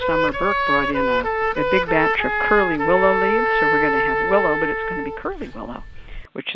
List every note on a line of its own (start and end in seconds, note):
0.00 0.31 B4
0.32 0.94 C#5
0.94 1.24 B4
1.24 1.54 A4
1.55 1.86 B4
1.86 2.17 A4
2.18 2.78 G#4
2.78 5.23 A4